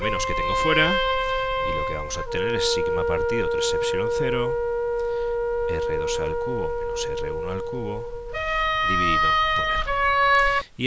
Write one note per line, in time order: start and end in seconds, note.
0.00 2.26 C5
2.26 8.33 A#4
8.33 9.85 D#5
9.86 10.62 C#5